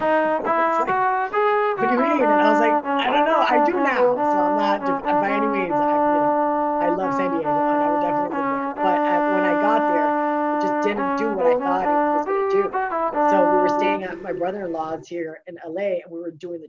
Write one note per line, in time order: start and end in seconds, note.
0.00 0.42 D#4
0.45 0.87 E4
0.87 1.31 F#4
1.32 1.76 G#4
1.77 1.97 F#4
1.97 2.19 E4
2.20 2.83 D4
2.83 3.05 C#4
3.11 3.29 D4
3.29 3.50 E4
3.50 3.72 D4
3.72 3.94 C#4
3.94 4.16 B3
4.16 4.79 D4
4.79 5.01 C#4
5.04 5.26 D4
5.26 5.68 C#4
5.68 6.99 D4
6.99 7.43 C#4
7.43 8.30 D4
8.32 8.76 C#4
8.76 10.95 D4
10.96 11.37 C#4
11.37 11.58 B3
11.58 11.80 C#4
11.83 12.25 D4
12.25 12.69 G4
12.72 12.91 F#4
12.91 13.12 E4
13.13 14.01 D4